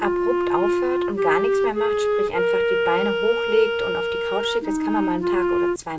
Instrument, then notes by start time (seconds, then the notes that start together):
clarinet
0.00 F4
1.14 G4
1.72 G#4
2.32 A#4
4.62 D#4
5.19 F4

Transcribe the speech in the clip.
abrupt aufhört und gar nichts mehr macht, sprich einfach die Beine hochlegt und auf die Couch legt, das kann man mal einen Tag oder zwei